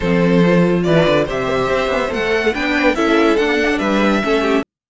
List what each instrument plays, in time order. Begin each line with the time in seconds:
0.00 cello F3, viola C4, violin A4 C5
0.44 viola F4
0.83 cello E3, violin B4 D5
1.06 cello D3
1.25 cello C3, viola G4, violin C5 E5
1.69 cello C4
1.87 cello B3
2.09 cello A3, viola A4, violin F#5
2.53 cello B3, viola D4, violin B4 G5
2.95 cello C#4, viola E4, violin A4 E5
3.36 cello D4, viola D4, violin F#5
3.78 cello G3, violin B4 E5
4.22 cello A3, viola C#4, violin A4
4.41 violin G4